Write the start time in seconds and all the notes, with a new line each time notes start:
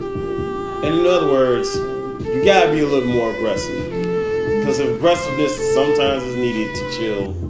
0.00 G4
2.24 A4
2.83 B4
3.91 A4
5.04 C5
5.57 A4
6.15 B4